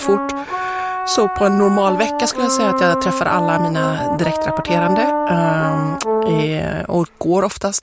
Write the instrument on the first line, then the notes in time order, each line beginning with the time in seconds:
trombone
0.00 C#4
0.49 F#4
1.85 D4
2.33 C4
3.26 D4
3.72 C4
3.95 D4
4.21 D#4
4.65 D4
5.60 C#4
6.02 A3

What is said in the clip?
fort. Så på en normal vecka skulle jag säga att jag träffar alla mina direktrapporterande eh, och går oftast